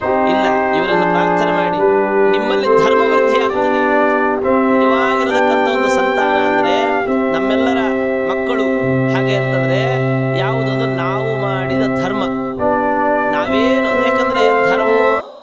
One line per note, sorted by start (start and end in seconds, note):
0.00 0.88 C4
0.00 0.89 D#4
0.00 0.87 G4
0.00 1.77 C5
0.87 1.76 F3
0.87 2.65 D4
0.87 1.76 G#4
1.76 2.64 G3
1.76 14.33 G4
1.76 2.64 B4
2.64 3.52 A3
2.64 3.53 C4
2.64 3.49 C5
3.49 4.41 B3
3.49 4.41 D4
3.49 4.37 D5
4.41 5.28 C4
4.41 5.29 C4
4.41 5.30 E5
5.28 7.06 B3
5.28 5.72 D4
5.28 6.62 G5
5.72 6.16 C4
6.19 7.05 D4
6.62 7.07 F5
7.05 12.56 C4
7.05 8.82 C4
7.05 12.58 E5
8.82 11.69 C3
11.69 12.57 C4
12.58 13.46 B3
12.58 13.47 D4
12.58 13.44 D5
13.44 13.90 C4
13.44 15.21 C4
13.44 14.33 E5
13.92 14.35 B3
14.33 15.21 A3
14.33 14.78 C5
14.33 14.76 F5
14.76 15.21 A4
14.76 15.20 E5